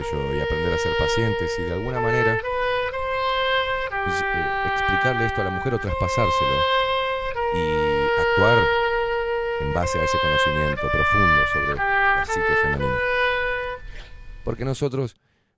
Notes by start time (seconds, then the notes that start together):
0.00 A#4
1.94 A4
2.43 B4
2.92 C5
3.90 G4
5.87 C5
7.35 A#4
9.81 C5
10.76 D5
11.76 G4
12.27 A4
12.79 B4